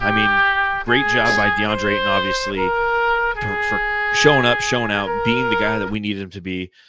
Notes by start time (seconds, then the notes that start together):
0.00 G4
0.87 G#4
1.67 C5
2.55 A#4
3.35 G#4
5.06 A#4